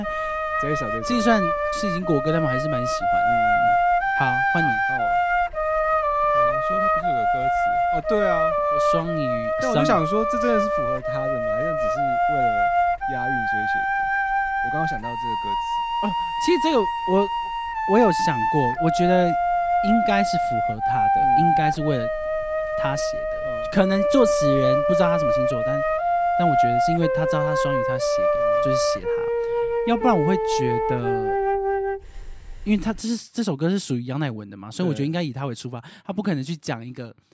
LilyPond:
\new Staff \with { instrumentName = "flute" } { \time 4/4 \tempo 4 = 60 dis''4 d''4 dis''4 f''4 | g''4 f''8 dis''8 d''8 dis''8 f''4 | dis''8 d''8 dis''4 d''4 dis''4 | f''4 g''2 ais''4~ |
ais''4.~ ais''16 a''4 f''4~ f''16~ | f''8. g''4 dis''2 d''16~ | d''4. dis''8 f''4 c''4 | d''4 ais'4 a'4 g'4 | }